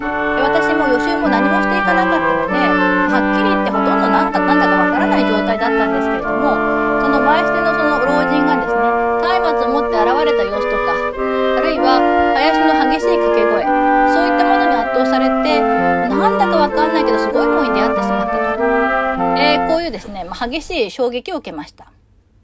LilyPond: <<
  \new Staff \with { instrumentName = "flute" } { \time 4/4 \tempo 4 = 97 a'2 b'4 c''4 | d''8 c''8 b'4 a'4 d''4 | e''2 d''2~ | d''4 a'4 d''2~ |
d''2 dis''4 f''4 | g''4 d''4 g''4 f''4 | e''4 f''4 d''4 c''4 | d''2 e''4 f''4 | }
  \new Staff \with { instrumentName = "oboe" } { \time 4/4 fis'2 g'2 | a'4 g'4 e'4 a'4 | b'4 a'8 g'8 f'2~ | f'1 |
ais'4 d''4 c''4 ais'4~ | ais'4. gis'8 g'2~ | g'4 a'4 ais'4 a'8 g'8 | f'4 ais'8 a'8 g'4 a'4 | }
  \new Staff \with { instrumentName = "clarinet" } { \time 4/4 d'2. e'4 | d'2 cis'4 d'4~ | d'4 cis'4 a2~ | a4 c'4 ais2 |
f'8 ais'8 gis'4 g'4 f'4 | dis'4 f'4 d'2 | c'2 g'8 f'8 e'4 | d'8 c'8 ais4 c'2 | }
  \new Staff \with { instrumentName = "bassoon" } { \time 4/4 d2 g4 fis8 e8 | fis4 g2 fis4 | g4 a4 d2~ | d4 f4 ais2~ |
ais4 b4 c'4 d'4 | dis'4 ais4 b2 | c'4 a8 f8 g4 a4 | ais8 a8 g8 a8 ais8 c'8 f4 | }
>>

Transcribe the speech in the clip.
私も予習も何もしていかなかったので、はっきり言ってほとんど何か、なんだかわからない状態だったんですけれども、その前捨てのその老人がですね、松明を持って現れた様子とか、あるいは林の激しい掛け声、そういったものに圧倒されて、なんだかわかんないけどすごいものに出会ってしまったと。えー、こういうですね、まあ、激しい衝撃を受けました。